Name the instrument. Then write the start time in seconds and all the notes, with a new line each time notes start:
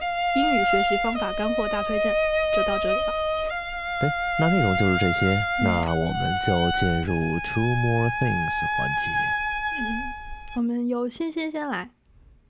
violin
0.00 F5
1.15 D#5
3.50 F5
5.87 F#5
7.07 G#5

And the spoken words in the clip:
英语学习方法干货大推荐就到这里了。对，那内容就是这些，那我们就进入 two more things 环节。嗯，我们由欣欣先来。